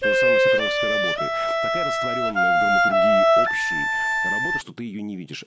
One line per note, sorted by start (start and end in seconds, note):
0.02 0.59 C5
0.59 1.16 D5
1.16 2.32 E5
2.34 2.91 F5
2.91 3.46 E5
3.46 4.61 A5